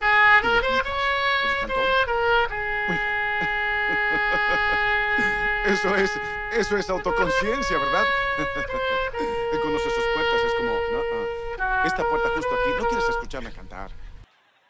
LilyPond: \new Staff \with { instrumentName = "oboe" } { \time 4/4 \tempo 4 = 145 gis'4 ais'8 c''8 cis''2 | c''4 ais'4 gis'2~ | gis'1~ | gis'1~ |
gis'4 ais'8 c''8 cis''2~ | cis''4 c''4 ais'2~ | ais'1 | fis'4 ais'4 b'4 ais'4 | }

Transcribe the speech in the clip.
y levitas. ¿Eres cantor? Muy bien. Eso es, eso es autoconciencia, ¿verdad? Él conoce sus puertas, es como, ah, esta puerta justo aquí, no quieres escucharme cantar.